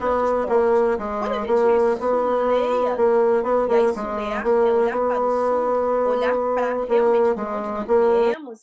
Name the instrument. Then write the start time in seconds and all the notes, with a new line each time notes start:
bassoon
0.00 B3
0.49 A#3
0.98 G#3
1.46 A#3
2.00 B3
2.96 A#3
3.43 B3
3.68 A#3
3.95 G#3
4.43 A#3
4.90 B3
6.88 A#3
7.35 G#3
7.87 A#3